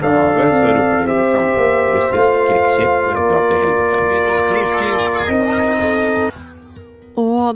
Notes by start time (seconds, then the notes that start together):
0.00 D4 A4 D5 F5
0.50 C4
1.05 G4 C5 E5
1.56 A#3
2.11 A3 F4 F5
3.14 A#3 A#4 D5
5.25 C4 D#4 D#5
5.80 A4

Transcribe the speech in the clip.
fra havet, så roper de det samme. Russisk krigsskip, dra til helvete. Og